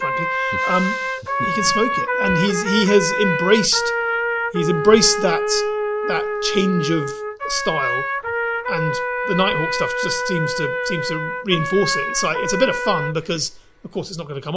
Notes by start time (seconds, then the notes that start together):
0.00 C5
1.26 C#5
2.06 B4
2.48 G#4
2.64 A#4
2.86 B4
3.72 A#4
4.54 G#4
7.39 C#5
8.23 A#4
8.64 B4
11.49 C#5
12.34 B4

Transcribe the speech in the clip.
Frankly, um, he can smoke it, and he's he has embraced he's embraced that that change of style and the Nighthawk stuff just seems to seems to reinforce it. It's like it's a bit of fun because of course it's not going to come